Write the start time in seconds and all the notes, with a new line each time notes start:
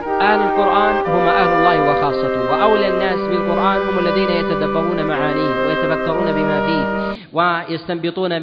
0.00 D#4 G4 A#4 G5
0.54 C5
1.04 B3 D5 F5
2.06 C4 C5 D#5
3.07 G3 B4 D5
5.11 C4 C5 D#5
6.11 G3 A#4